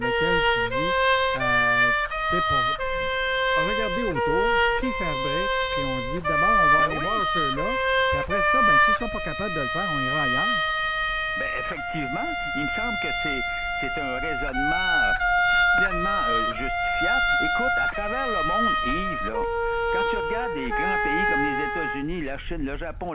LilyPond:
\new Staff \with { instrumentName = "oboe" } { \time 4/4 \tempo 4 = 87 ais'4 c''4 d''4 dis''4 | c''2 ais'4 c''4~ | c''4 d''4 dis''4 c''4 | d''4 dis''2.~ |
dis''4 f''2.~ | f''4 fis''4 f''4 dis''4 | f''2 dis''2 | ais'2 gis'2 | }